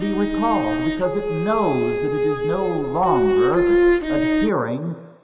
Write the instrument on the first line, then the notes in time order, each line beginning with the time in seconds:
viola
0.00 D#4
1.02 G#4
3.03 F#4
3.54 F4
4.01 D#4